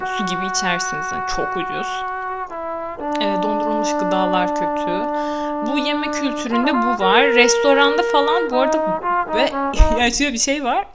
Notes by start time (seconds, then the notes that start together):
0.00 F#4
2.49 E4
2.99 D4
6.52 F4
6.63 D4
6.73 F4
7.00 A#4
8.51 D#4
9.02 F4
9.27 D#4
9.50 C#4
9.76 D#4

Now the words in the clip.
Su gibi içersiniz. Yani çok ucuz. Ee, dondurulmuş gıdalar kötü. Bu yeme kültüründe bu var. Restoranda falan bu arada ve şöyle bir şey var.